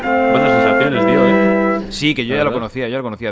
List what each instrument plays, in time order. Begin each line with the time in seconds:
0.00 cello A3, clarinet C4, horn C5, trumpet F5
0.91 cello G3, clarinet E4, horn B4, trumpet E5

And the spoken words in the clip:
Buenas sensaciones dio, ¿eh? Sí, que yo La ya lo conocía, yo ya lo conocía.